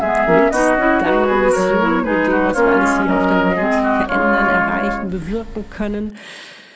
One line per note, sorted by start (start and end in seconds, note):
0.00 0.26 G#3
0.00 0.26 B3
0.00 0.51 G#4
0.00 0.50 E5
0.26 0.51 A#3
0.26 0.52 C#4
0.50 0.76 B3
0.50 0.78 D#4
0.50 1.27 F#4
0.50 1.01 D#5
0.76 1.02 C#4
0.76 1.03 E4
1.03 1.28 D#4
1.03 1.79 F#4
1.03 1.54 B4
1.27 1.54 B3
1.27 1.51 G#4
1.51 2.06 F#3
1.51 2.02 A#4
1.51 2.04 C#5
1.81 2.03 E4
2.03 2.55 G#3
2.03 2.53 D#4
2.03 2.30 G#4
2.03 2.53 B4
2.30 2.53 F#4
2.53 2.80 A#3
2.53 3.57 C#4
2.53 3.04 F4
2.53 3.04 C#5
2.81 3.06 G#3
3.06 3.56 F#3
3.06 3.56 A#4
3.06 4.06 D#5
3.56 4.07 G#3
3.56 4.07 C4
3.56 3.81 G#4
3.83 4.08 F#4
4.06 5.10 C#3
4.06 5.09 G#3
4.06 5.09 F4
4.06 5.08 C#5